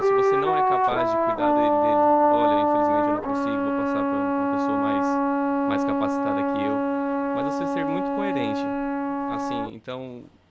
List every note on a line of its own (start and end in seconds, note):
0.00 0.45 G4
0.45 0.91 F#4
0.94 1.37 E4
1.37 3.22 D4
3.24 9.70 C#4